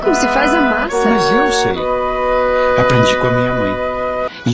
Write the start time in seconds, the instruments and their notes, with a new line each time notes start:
0.00 bassoon G#3, clarinet B3, oboe B4, flute E5
0.86 bassoon A#3, clarinet F#4, oboe C#5, flute F#5
1.74 bassoon B3, oboe B4, flute D#5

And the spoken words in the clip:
como se faz a massa. Mas eu sei. Aprendi com a minha mãe. E